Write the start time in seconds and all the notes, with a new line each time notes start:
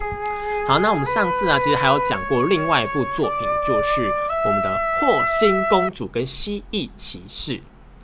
0.00 G#4
1.05 B4
2.12 C#5
3.22 D5
4.29 E5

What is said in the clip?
好，那我们上次啊其实还有讲过另外一部作品，就是我们的《霍星公主跟蜥蜴骑士》